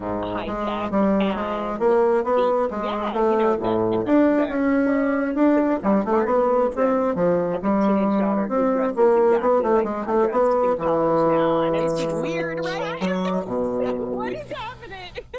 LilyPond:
\new Staff \with { instrumentName = "bassoon" } { \time 4/4 \tempo 4 = 134 gis,4 gis4 g4 gis4 | ais4 b4 gis4 a4 | a,4 d'4 cis'2 | d'4 g8 a8 b4 c'4 |
f4 g2 c'4 | ais4 b8 a8 gis8 a8 b4 | e1~ | e4 fis4 b,2 | }